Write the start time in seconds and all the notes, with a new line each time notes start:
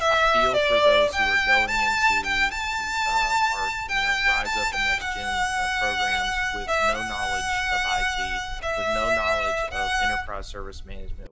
0.00 E5
0.53 D5
1.12 G5
1.67 A5
2.23 G5
2.50 A5
3.88 G5
4.45 A5
4.72 G5
5.01 F#5
6.67 E5
6.94 F#5
8.62 E5
9.70 F#5